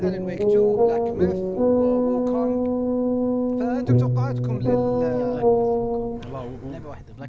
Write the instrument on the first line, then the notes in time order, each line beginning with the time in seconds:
tuba
0.00 F#3
0.38 G#3
0.77 A#3
1.19 F#3
1.56 B3
3.87 B2
4.65 B3
5.40 A#3